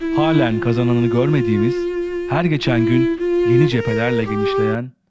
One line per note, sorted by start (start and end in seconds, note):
0.00 0.50 E4
0.50 2.62 F4
2.65 3.18 E4
3.18 3.71 F4
3.71 4.25 A#4
4.25 4.75 G4